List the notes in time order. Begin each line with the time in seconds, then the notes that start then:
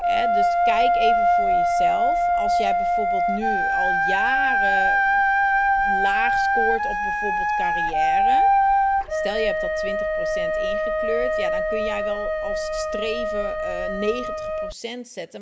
0.00 F5
3.40 G5
6.77 G#5
7.90 G5
9.07 D#5